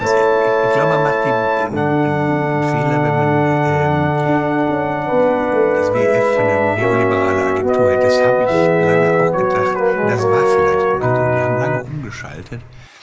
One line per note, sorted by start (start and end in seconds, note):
0.00 1.70 A3
0.00 1.71 E4
0.00 1.70 C#5
0.00 1.69 A5
1.70 4.25 D3
1.70 5.95 D4
1.70 5.06 A4
1.70 5.93 F#5
4.25 4.67 D4
4.68 5.11 C#4
5.06 5.52 B3
5.06 6.75 B4
5.52 5.93 A3
5.93 6.78 G#3
5.93 6.35 E4
5.93 7.62 E5
6.35 6.77 D4
6.77 7.63 A#3
6.77 7.63 C#4
6.77 8.46 F#4
7.63 8.47 B3
7.63 9.74 B3
7.63 8.46 D#5
8.46 9.33 E3
8.46 9.33 G#4
8.46 9.30 E5
9.32 11.02 F#3
9.32 11.87 F#4
9.32 9.75 C#5
9.75 9.95 A#3
9.75 10.17 B4
9.95 10.16 G#3
10.17 10.99 A#3
10.17 11.01 C#5
10.99 11.86 B2
10.99 11.83 D#4
10.99 11.86 B4